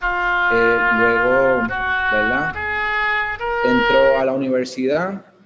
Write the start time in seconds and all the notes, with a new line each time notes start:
0.01 F4
1.69 F#4
2.54 G#4
3.39 A#4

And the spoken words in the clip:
Eh, luego, ¿verdad? Entro a la universidad